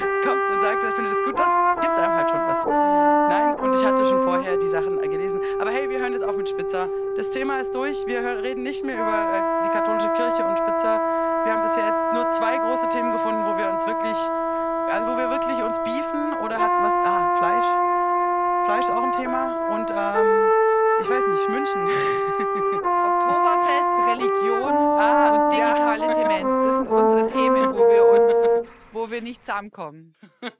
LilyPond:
\new Staff \with { instrumentName = "trombone" } { \time 4/4 \tempo 4 = 67 g'4. f'8 e'4 d'4 | c'4 g'2.~ | g'2 e'2~ | e'1~ |
e'2~ e'8 f'4.~ | f'4. e'4 a'4 g'8~ | g'4. f'4. g'8 d'8~ | d'4 dis'8 c'8 a8 c'8 ais4 | }